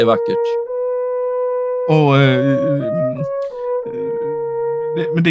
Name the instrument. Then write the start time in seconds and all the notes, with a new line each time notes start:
horn
0.00 A#4
0.66 B4
2.11 C#5
2.79 D#5
3.15 C#5
3.50 B4
3.82 A#4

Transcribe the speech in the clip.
är vackert. Och, äh, det, men det